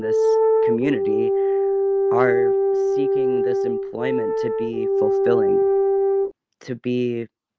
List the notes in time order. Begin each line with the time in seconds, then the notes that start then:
0.00 A4
0.81 G4
3.97 A4
4.72 G4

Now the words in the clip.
this community are seeking this employment to be fulfilling, to be